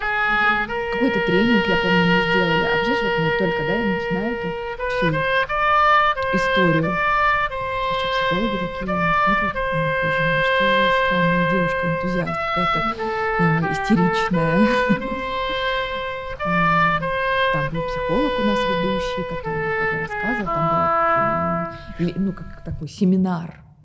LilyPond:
\new Staff \with { instrumentName = "oboe" } { \time 4/4 \tempo 4 = 88 gis'4 ais'2.~ | ais'2. b'8 c''8 | d''4 c''4 d''4 c''4~ | c''4 d''4 c''2~ |
c''2 e''4 a'4 | g'8 a'8 b'4 c''2 | d''4 c''4 b'2~ | b'8 a'4 gis'8 e'2 | }